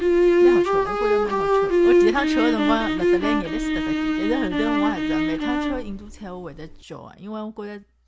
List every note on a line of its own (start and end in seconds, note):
0.00 0.65 F4
0.65 0.85 G4
0.85 1.28 G#4
1.29 1.69 G4
1.69 2.12 F4
2.17 2.56 D#4
2.56 2.77 D4
2.80 2.99 D#4
2.99 3.20 F4
3.20 3.42 D4
3.46 4.50 D#4
4.50 4.94 D4
4.95 5.38 D#4
5.39 5.82 D4